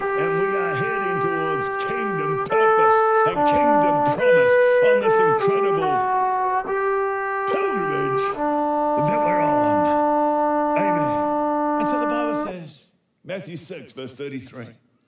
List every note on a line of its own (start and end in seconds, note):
0.00 2.48 G4
2.49 3.32 A4
3.34 4.17 D4
4.18 5.01 B4
5.02 5.39 A4
5.39 5.81 G4
5.81 6.64 F#4
6.67 8.33 G4
8.34 12.51 D4